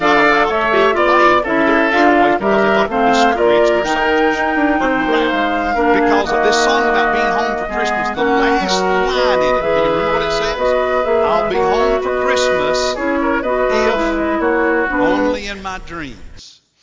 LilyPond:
<<
  \new Staff \with { instrumentName = "flute" } { \time 4/4 \tempo 4 = 125 f''4 e''4 d''4 e''4 | f''4 e''4 f''4 d''4 | g''2. f''4~ | f''4 dis''2.~ |
dis''4 fis''2 dis''4 | e''2 dis''4 e''4 | fis''8 e''8 dis''2 cis''4 | dis''4 e''8 dis''8 cis''4 b'4 | }
  \new Staff \with { instrumentName = "oboe" } { \time 4/4 d''4 cis''4 d''4 a'4~ | a'4 ais'4 c''4 ais'4~ | ais'2 c''2 | ais'8 gis'8 fis'2. |
gis'4 fis'4 ais'4 b'4~ | b'1 | cis''4 b'2 gis'8 ais'8 | b'2 fis'2 | }
  \new Staff \with { instrumentName = "clarinet" } { \time 4/4 a'4. g'8 f'4 e'4 | f'4 g'4 c'4 f'4 | dis'1 | d'4 ais2. |
b4 cis'4 fis'2 | gis'2 fis'4 gis'4 | fis'2. e'4 | fis'4 e'2 d'4 | }
  \new Staff \with { instrumentName = "bassoon" } { \time 4/4 d'4 a4 b4 cis'4 | d'4 g4 a4 ais4 | dis4 dis'8 d'8 c'8 ais8 gis4 | ais4 dis2. |
gis4 ais4 fis4 b4 | e2 b4 ais8 gis8 | ais4 b2 cis'4 | b8 a8 gis4 ais4 b4 | }
>>